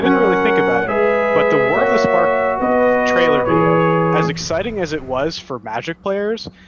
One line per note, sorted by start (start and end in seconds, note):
0.00 0.87 F#3
0.00 0.86 C#4
0.00 0.86 A#4
0.00 0.87 F#5
0.87 1.73 G#3
0.87 1.73 G#4
0.87 1.74 B4
0.87 2.59 E5
1.73 2.59 A#3
1.73 3.46 F#4
1.73 2.58 C#5
2.58 3.45 B3
2.58 4.30 B4
2.58 3.44 D#5
3.44 4.32 E3
3.44 4.33 G#4
3.44 4.30 C#5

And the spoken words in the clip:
didn't really think about it. But the War of the Spark trailer video, as exciting as it was for Magic players,